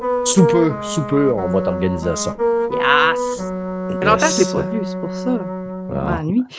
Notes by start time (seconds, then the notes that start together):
0.00 B3
0.36 A#3
0.67 G#3
1.35 F#3
2.01 G#3
2.37 A#3
2.69 B3
3.37 F#3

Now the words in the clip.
sous peu, sous peu, on va t'organiser ça. Yes! Ça fait longtemps que je l'ai Yes. pas vu, c'est pour ça. Ah, m'ennuie.